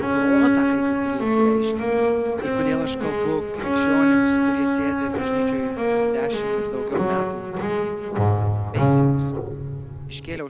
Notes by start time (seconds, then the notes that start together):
0.00 C#4
1.20 A3
1.79 A#3
2.40 C4
3.01 G#3
3.63 C#4
5.17 C4
5.77 A#3
6.33 G#3
6.97 F#3
7.60 G#3
8.17 G#2
8.76 C#3